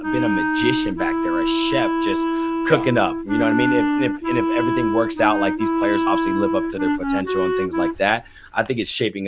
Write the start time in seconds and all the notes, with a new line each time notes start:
0.00 D#4
0.94 E4
3.25 D4
4.21 E4
5.14 D#4
5.56 E4
6.75 D4
6.98 C#4
7.23 F#4
7.68 E4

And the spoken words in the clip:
been a magician back there, a chef, just cooking yeah. up. You know what I mean? If, if and if everything works out, like these players obviously live up to their potential and things like that, I think it's shaping